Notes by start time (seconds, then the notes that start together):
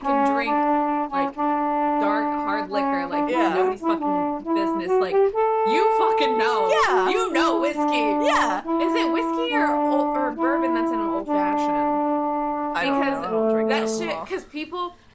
0.02 C#4
0.44 D4
1.08 C#4
1.35 D4
2.68 C#4
3.09 D4
3.30 E4
3.52 F#4
3.79 E4
3.97 D4
4.42 E4
4.84 F#4
5.08 G4
5.32 A4
6.85 F#4
7.28 E4
7.72 D4
8.61 E4
9.47 D4
10.34 E4
11.23 D4
12.78 C#4
13.25 A3